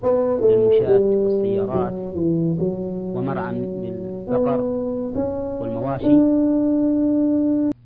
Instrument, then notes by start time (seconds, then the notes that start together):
tuba
0.02 B3
0.41 A3
0.86 G3
1.72 F#3
2.14 E3
2.59 F#3
4.27 B3
5.14 C#4
6.02 D4